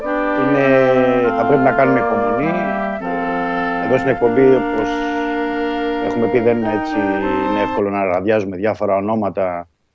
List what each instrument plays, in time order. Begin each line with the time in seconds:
0.00 bassoon B3, clarinet D4, oboe G4, flute D5
0.59 bassoon C4, clarinet C4, flute E5
1.22 bassoon A3, oboe F4, flute F5
1.81 bassoon A#3, clarinet A#3, flute D5
2.41 bassoon G3, oboe G4, flute E5
2.99 bassoon F3, clarinet C4, oboe A4, flute F5
4.19 bassoon A#3, clarinet D4, oboe A#4
6.59 bassoon D#4, clarinet D#4, flute G5
6.91 bassoon D4
7.20 bassoon C4, oboe C5, flute A5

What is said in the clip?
είναι, θα πρέπει να κάνουμε υπομονή. Ε, εδώ στην εκπομπή, όπως έχουμε πει, δεν έτσι είναι εύκολο να ραδιάζουμε διάφορα ονόματα